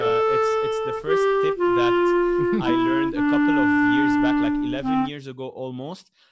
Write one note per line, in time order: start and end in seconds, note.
0.00 1.02 A4
1.06 1.56 G4
1.56 2.60 F4
2.60 3.12 E4
3.12 4.81 D4
4.81 5.07 C4